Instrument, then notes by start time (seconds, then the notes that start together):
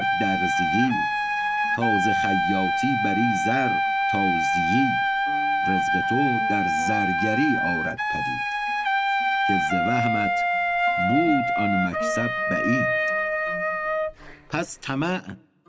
trumpet
0.00 G5
0.89 G#5
1.80 G5
7.97 G#5
8.84 G5
9.69 F5
11.92 D#5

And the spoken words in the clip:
درزیی. تازه خیاطی بری زر تازیی. رزق تو در زرگری آرد پدید. که ز وهمت بود آن مکسب بعید. پس طمع